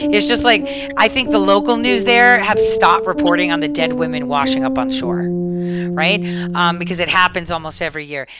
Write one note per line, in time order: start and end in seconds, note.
0.00 0.59 D4
0.59 1.23 C#4
1.25 1.85 D4
1.85 2.48 G3
2.52 3.14 A3
3.14 3.77 D4
3.77 4.40 B3
4.41 5.01 C4
5.01 6.91 F3